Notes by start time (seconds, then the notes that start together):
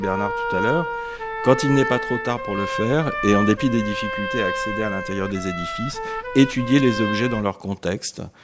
0.00 A#4
1.19 A4
2.36 C5
3.00 D5
3.56 C5
5.33 E5
5.94 A4
6.23 B4
6.56 C5